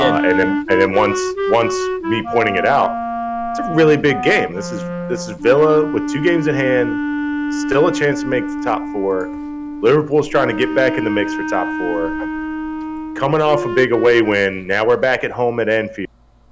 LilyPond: \new Staff \with { instrumentName = "clarinet" } { \time 4/4 \tempo 4 = 134 d'4. e'8 fis'4 g'8 fis'8~ | fis'8 e'8 ais2.~ | ais4 b4 f2 | d'1~ |
d'1~ | d'2. dis'4~ | dis'1~ | dis'2 f'4 fis'8 f'16 dis'16 | }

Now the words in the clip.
uh, and then and then once once me pointing it out, it's a really big game. This is this is Villa with two games in hand, still a chance to make the top four. Liverpool's trying to get back in the mix for top four. Coming off a big away win, now we're back at home at Anfield.